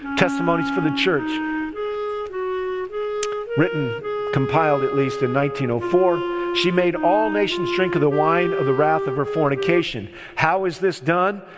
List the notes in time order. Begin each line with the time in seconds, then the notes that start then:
0.00 C#4
1.14 D#4
1.72 G#4
2.29 F#4
2.88 G#4
3.46 A#4
4.01 G#4
5.78 F4
6.91 D#4
7.47 F4
8.07 G4
9.20 G#4
9.53 G4